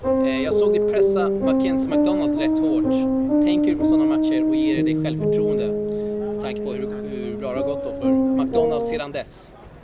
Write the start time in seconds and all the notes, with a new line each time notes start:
0.03 C4
0.48 G#3
0.94 G3
1.40 C4
1.90 D4
2.36 D#4
2.83 C4
3.28 D4
3.79 D#4
4.74 D#3
5.19 G#3
7.55 C#4
8.02 C4
8.52 A#3